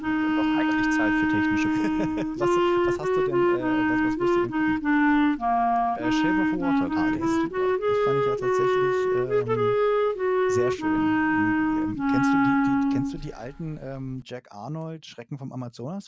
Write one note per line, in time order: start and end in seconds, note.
0.00 2.37 D#4
2.37 2.97 F4
2.99 3.29 F#4
3.29 3.58 F4
3.58 4.16 D#4
4.16 4.46 F4
4.48 4.78 D#4
4.81 5.37 D4
5.37 5.97 A#3
5.98 6.57 D#4
6.57 6.86 C#4
6.86 7.16 D#4
7.17 7.47 E4
7.50 7.78 F#4
7.78 8.38 G#4
8.38 9.27 F#4
9.27 9.42 G#4
9.46 9.55 A4
9.55 10.15 G#4
10.15 10.75 F#4
10.78 11.94 D#4
11.94 13.14 C#4